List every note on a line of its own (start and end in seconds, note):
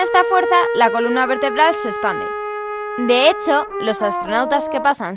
0.00 1.22 A#4
1.24 3.69 G#4
3.70 3.99 G4
3.99 4.26 F4
4.26 4.87 D#4